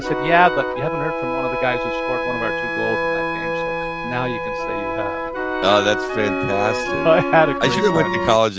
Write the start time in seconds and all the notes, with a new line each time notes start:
0.00 D#4 F#4 B4 F#5
0.75 E4 G#5
2.26 E3
4.57 E4
5.33 D#4 F#4 F#5
6.07 C#4 D#5 G#5
6.47 B3
6.82 C#4 F4 C#5
7.61 F#3 F#4 A#5
8.00 F4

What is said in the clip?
said, yeah, but you haven't heard from one of the guys who scored one of our two goals in that game. So now you can say you have. Oh, that's fantastic! I had a. I should have went to college